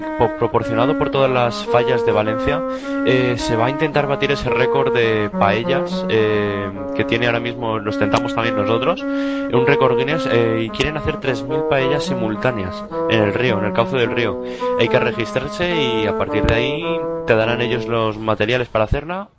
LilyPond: \new Staff \with { instrumentName = "bassoon" } { \time 4/4 \tempo 4 = 107 dis'4 cis'4 gis4 ais4 | c'4 cis'4 dis'4 gis4 | ais4 gis8 fis8 f8 fis8 gis4 | cis2 cis'4 c'4 |
cis'4 ais4 c'4 gis4 | cis8 dis8 e8 fis8 gis4 e4 | fis4 b,4 b8 a8 gis4 | a4 d4 e4 a,4 | }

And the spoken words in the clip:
por, proporcionado por todas las fallas de Valencia, eh, se va a intentar batir ese récord de paellas eh, que tiene ahora mismo, lo tentamos también nosotros, un récord Guinness, eh, y quieren hacer 3.000 paellas simultáneas en el río, en el cauce del río. Hay que registrarse y a partir de ahí te darán ellos los materiales para hacerla